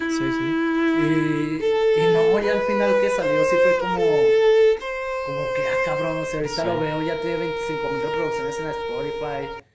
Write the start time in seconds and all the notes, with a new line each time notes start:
0.00 E4
1.60 A4
2.42 B4
3.21 C5
3.80 A#4
3.97 A4
4.80 C5
6.44 A#4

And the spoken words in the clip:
Sí, sí. Y, y no, ya al final que salió sí fue como, como que, ah, cabrón, o sea, ahorita Sí. lo veo, ya tiene 25 mil reproducciones en Spotify.